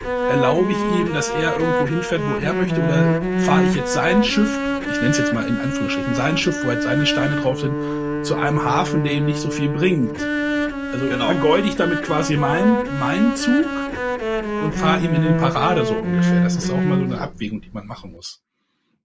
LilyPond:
\new Staff \with { instrumentName = "cello" } { \time 4/4 \tempo 4 = 112 b4 gis4 ais4 b8 ais8 | gis8 fis8 e4 fis4 b4 | cis'4 d'4 cis'2 | d'2 d2~ |
d2. d'4 | cis'2 d'8 cis'8 b4 | cis'4 d'8 cis'8 b8 a8 gis8 fis8 | e4 a4 f4 fis4 | }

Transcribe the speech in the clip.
erlaube ich ihm, dass er irgendwo hinfährt, wo er möchte, oder fahre ich jetzt sein Schiff, ich nenne es jetzt mal in Anführungsstrichen, sein Schiff, wo halt seine Steine drauf sind, zu einem Hafen, der ihm nicht so viel bringt. Also genau. vergeude ich damit quasi meinen mein Zug und fahre ihm in die Parade so ungefähr. Das ist auch mal so eine Abwägung, die man machen muss.